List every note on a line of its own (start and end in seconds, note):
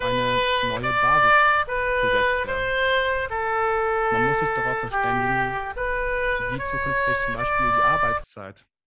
0.00 0.79 B4
0.83 1.65 D5
1.67 2.47 B4
2.47 3.29 C5
3.30 4.91 A4
4.91 5.73 G4
5.76 6.58 B4
6.58 7.37 C#5
7.37 8.19 D5